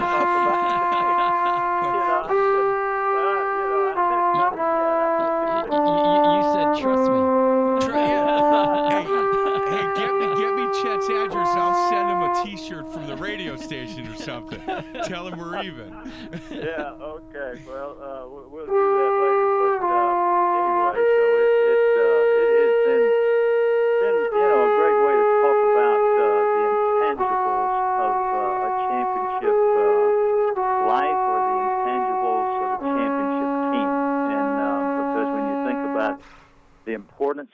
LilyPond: \new Staff \with { instrumentName = "trombone" } { \time 4/4 \tempo 4 = 53 f'2 g'4. f'8 | e'4 d'4 c'4 d'4 | g'2 f'4 dis'4~ | dis'1~ |
dis'8 g'4 f'4 ais'4.~ | ais'4. gis'2~ gis'8 | fis'2 gis'4 fis'4~ | fis'4 cis'2. | }